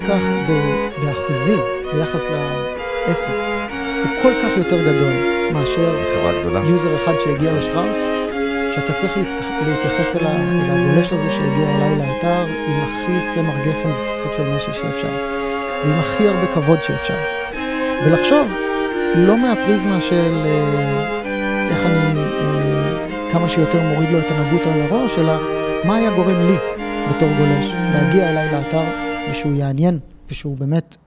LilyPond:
<<
  \new Staff \with { instrumentName = "violin" } { \time 4/4 \tempo 4 = 65 fis''4 cis''4 dis''4 f''4 | fis''4 f''4 dis''4 cis''4 | dis''4 f''4 fis''4 gis''4 | ais''4 gis''2 dis''4 |
f''2 g''4 gis''4 | g''2 f''4 g''8 f''8 | dis''4 f''2 dis''4~ | dis''4 f''4 g''4 f''4 | }
  \new Staff \with { instrumentName = "violin" } { \time 4/4 ais'8 b'8 cis''4 b'2 | ais'4 gis'8 ais'8 c''4 ais'4 | gis'2 ais'8 c''8 cis''4~ | cis''4 c''8 ais'8 c''2 |
cis''2. c''4 | ais'4 c''2 b'4 | g'4 c''4 ais'2 | c''4 ais'2. | }
  \new Staff \with { instrumentName = "viola" } { \time 4/4 cis'4 fis'2 gis'4 | cis'8 dis'8 f'4 fis'16 f'4.~ f'16 | dis'4 cis'4. dis'8 f'4 | ais4 dis'2 gis'4~ |
gis'2 ais'4 dis'8 f'8 | g'8 f'8 dis'4 gis'4 d'4 | dis'2 d'4 g'4 | gis'4 d'4 dis'4 d'4 | }
  \new Staff \with { instrumentName = "cello" } { \time 4/4 fis8 gis8 ais4 b4 ais8 gis8 | ais8 c'8 cis'4 a4 ais4 | c'4 cis'4 ais4 f4 | g4 gis2. |
cis'4 c'4 ais4 c'8 d'8 | dis'8 d'8 c'8 ais8 gis4 g4 | c'8 ais8 gis4 ais4 dis4 | gis8 ais8 gis8 g8 f8 dis8 ais4 | }
>>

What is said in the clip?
כך ב- באחוזים ביחס לעסק, הוא כל כך יותר גדול מאשר מחברה גדולה? user אחד שהגיע נכון. לשטראוס, שאתה צריך להת- להתייחס אל, ה, אל הגולש הזה שהגיע אליי לאתר עם הכי צמר גפן וכפפות של משי שאפשר, ועם הכי הרבה כבוד שאפשר. ולחשוב לא מהפריזמה של אה, איך אני אה, כמה שיותר מוריד לו את הנבוט על הראש, אלא מה היה גורם לי בתור גולש להגיע אליי לאתר ושהוא יעניין, ושהוא באמת